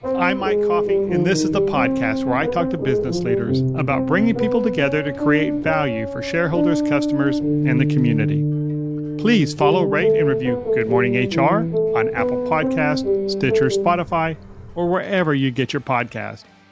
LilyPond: \new Staff \with { instrumentName = "tuba" } { \time 4/4 \tempo 4 = 138 c'4 gis4 g8 f8 dis8 g8 | c'4. b8 c'8 gis8 f8 g8 | c4 c'4 b4 cis'4 | d'4 cis'2 d'4~ |
d'4 d2.~ | d2 g4 a4 | b8 a8 g4 e4 a4 | b4 c'4 g4 a8 g8 | }